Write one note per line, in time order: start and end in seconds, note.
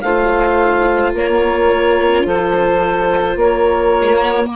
0.00 1.13 A3
0.00 4.47 F4
0.00 1.12 C5
0.00 1.11 F5
1.12 2.24 A#3
1.12 2.23 A#4
1.12 2.26 C#5
2.25 3.35 F3
2.25 3.34 A4
2.25 3.37 C5
3.34 4.47 A#3
3.34 4.45 A#4
3.34 4.47 C#5